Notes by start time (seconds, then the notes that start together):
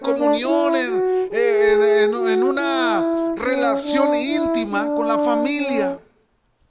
0.01 C#4
0.18 D4
0.44 E4
0.86 F#4
1.30 G#4
2.15 F#4
2.54 E4
3.40 C#4
3.83 D4
4.25 E4
4.70 D4
5.54 C#4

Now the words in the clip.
comunión, en, en una relación íntima con la familia.